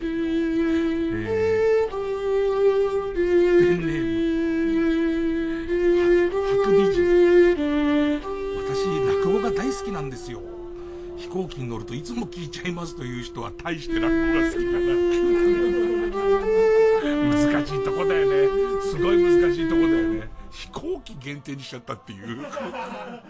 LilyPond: \new Staff \with { instrumentName = "viola" } { \time 4/4 \tempo 4 = 95 e'2 a'4 g'4~ | g'4 f'4 e'2~ | e'4 f'4 g'4 f'4 | d'4 g'2. |
f'1~ | f'2 e'4 f'4~ | f'4. g'8 a'4 d'4 | g'2 f'4 e'4 | }